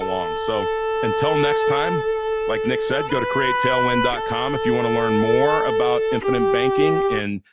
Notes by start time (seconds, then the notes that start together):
0.00 A4
3.09 B4
4.14 A4
6.22 G4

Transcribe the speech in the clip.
along. So until next time, like Nick said, go to createtailwind.com if you want to learn more about infinite banking and